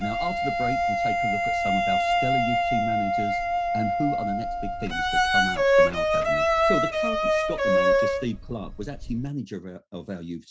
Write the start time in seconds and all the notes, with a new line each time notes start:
0.00 F5
4.89 F#5
5.56 C#5
5.93 D#5
6.24 E5
6.91 D#5
7.57 C#5